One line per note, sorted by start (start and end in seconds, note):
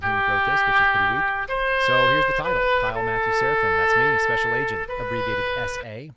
0.01 1.48 G4
1.48 2.43 C5
2.43 2.92 B4
2.94 4.88 A4
4.88 5.84 B4